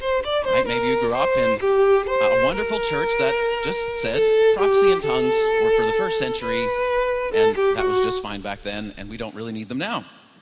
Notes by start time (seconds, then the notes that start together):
0.00 C5
0.24 D5
0.44 C5
0.65 A#4
1.13 C5
1.61 G4
2.07 C5
2.51 A#4
4.12 A4
4.58 G4
5.02 A4
6.40 B4
7.31 A4
7.55 G4
7.78 F#4